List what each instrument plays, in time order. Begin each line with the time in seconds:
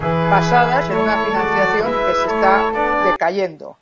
0.00 double bass E3, trombone E4, flute G#4, oboe B4
0.89 double bass A3, flute A4, oboe C#5
1.35 double bass G#3, trombone F#4, oboe D5
1.58 double bass F#3
1.81 double bass G#3, trombone E4, flute B4, oboe E5
2.26 double bass A3, flute A4, oboe C#5
2.73 double bass B3, trombone D4, oboe D5
2.97 flute G#4